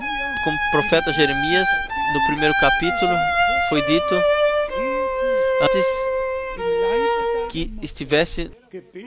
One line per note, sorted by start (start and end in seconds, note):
0.00 0.94 G#5
0.95 1.89 G5
1.89 2.36 A5
2.37 2.83 G5
2.83 3.75 F5
3.75 4.68 D5
4.69 6.57 C5
6.57 7.50 A#4